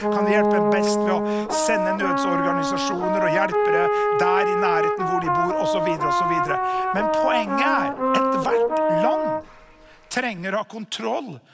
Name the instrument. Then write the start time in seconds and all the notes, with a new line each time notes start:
trombone
0.00 G#3
1.50 D#4
1.99 C#4
3.01 D#4
3.51 G#4
4.98 F#4
5.25 F4
5.48 D#4
5.99 F4
6.48 F#4
6.98 D#4
7.46 C#4
7.97 C4
8.47 A#3
8.68 D#4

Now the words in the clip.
Kan vi hjelpe dem best ved å sende nødsorganisasjoner og hjelpe dem der i nærheten hvor de bor osv. Men poenget er ethvert land trenger å ha kontroll